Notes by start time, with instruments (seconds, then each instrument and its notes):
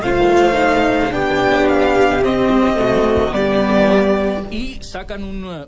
0.00 cello A3, viola F4, violin C5 F5
0.53 viola D#4
1.10 cello B3, viola D4, violin G4 G5
1.68 violin F5
2.23 viola C4, cello C4, violin D#5
2.75 viola A3, violin F#4
3.31 cello G3, viola B3, violin G4 D5